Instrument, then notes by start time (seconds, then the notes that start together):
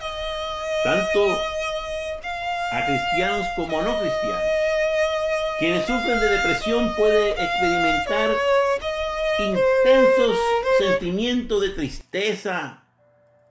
violin
0.00 D#5
2.23 F5
3.69 D#5
5.87 F5
6.61 D#5
7.36 F5
8.06 C#5
8.81 D#5
9.54 C5
10.27 A#4
10.63 C5
10.81 C#5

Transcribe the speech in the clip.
Tanto a cristianos como a no cristianos. Quienes sufren de depresión pueden experimentar intensos sentimientos de tristeza,